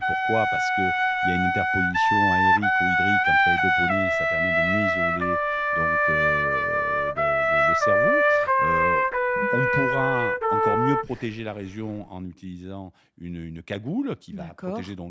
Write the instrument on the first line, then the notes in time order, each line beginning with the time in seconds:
trumpet
0.00 F#5
1.93 A5
2.61 F#5
3.25 G5
3.57 F#5
3.89 E5
5.20 D5
7.16 E5
7.80 D5
8.47 C5
9.12 B4
10.41 A4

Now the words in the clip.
Pourquoi? Parce qu'il y a une interposition aérique ou hydrique entre les deux bonnets, ça permet de mieux isoler donc, euh, le, cerveau. Euh, on pourra encore mieux protéger la région en utilisant une, cagoule qui va protéger dans